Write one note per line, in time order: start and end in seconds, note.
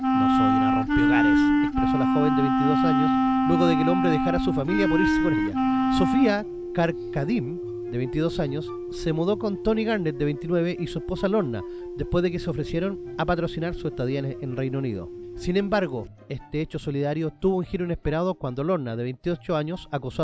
0.00 0.85 C4
0.86 1.71 D4
1.72 4.65 C4
4.65 5.49 D#4
5.52 6.33 C4
6.33 16.05 F4